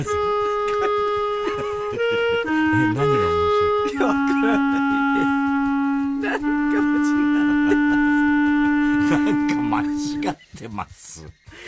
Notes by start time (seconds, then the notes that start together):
0.04 G#4
1.95 A#4
2.45 D#4
2.95 G#4
3.92 C#4
6.39 D4